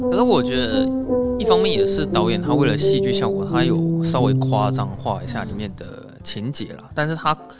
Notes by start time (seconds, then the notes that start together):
0.00 B3
0.71 C4
1.08 B3
1.43 A3
1.74 G3
2.11 F3
2.44 D3
2.80 G3
3.49 E3
4.16 C3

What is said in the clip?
可是我觉得。一方面也是导演他为了戏剧效果，他有稍微夸张化一下里面的情节啦，嗯、但是他